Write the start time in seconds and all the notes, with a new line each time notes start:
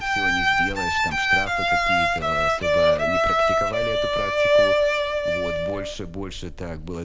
0.00 G5
0.75 A5
1.11 G5
1.46 F5
2.21 E5
2.62 D5
2.99 E5
3.72 D5